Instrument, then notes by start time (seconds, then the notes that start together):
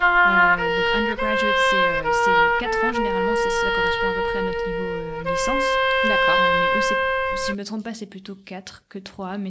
oboe
0.00 F4
0.57 A#4
1.17 C5
2.03 A#4
2.63 A4
2.93 A#4
5.25 C5